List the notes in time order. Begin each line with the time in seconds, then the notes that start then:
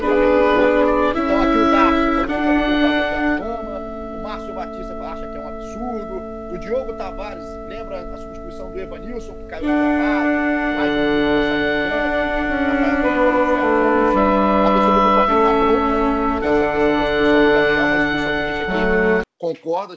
0.00 B3 D4 G#4 B4
0.86 D5
1.14 C#4 E4 A4 E5
2.26 D4 F#5
3.40 A3 C#4 E5
9.61 D4 F#5
10.76 D3
11.88 D4
12.49 C#4
13.01 B3 B4
13.61 A3
14.13 G3 E5
15.27 A3 C#4 A4
16.41 D3 D4 F#5
18.66 F#3 A3